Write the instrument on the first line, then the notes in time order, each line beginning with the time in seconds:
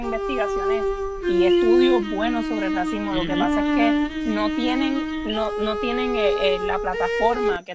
viola
0.02 G4
1.22 F4
2.02 D#4
3.28 D4
4.09 D#4
5.33 G#4
6.93 A#4
7.34 G#4